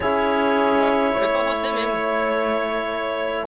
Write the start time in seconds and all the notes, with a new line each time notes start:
0.00 C#4 E4 G#4 C#5
1.13 A3 C#5